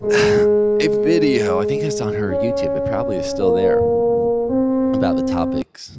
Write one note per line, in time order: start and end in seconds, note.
0.01 2.27 G#3
2.27 3.40 C#4
3.40 4.48 A#3
4.48 5.61 C4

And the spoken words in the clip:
a video. I think it's on her YouTube. It probably is still there about the topics